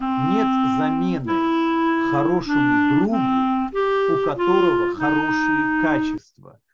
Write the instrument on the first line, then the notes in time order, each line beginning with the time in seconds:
clarinet
0.00 C4
1.24 E4
2.45 D4
3.08 C4
3.72 G4
4.35 F4
4.96 D#4